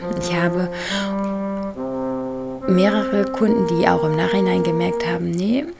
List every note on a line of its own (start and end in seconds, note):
0.00 0.87 F3
0.89 1.74 G3
1.74 2.60 C3
2.60 3.45 C4
3.45 5.19 A#3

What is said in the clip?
Ich habe mehrere Kunden, die auch im Nachhinein gemerkt haben, nee,